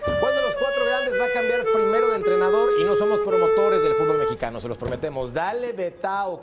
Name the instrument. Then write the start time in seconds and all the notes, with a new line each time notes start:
clarinet
0.00 D5
0.55 C#5
1.10 B4
1.64 A4
2.20 G#4
3.27 A4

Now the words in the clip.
¿Cuál de los cuatro grandes va a cambiar primero de entrenador? Y no somos promotores del fútbol mexicano, se los prometemos. Dale, Betao.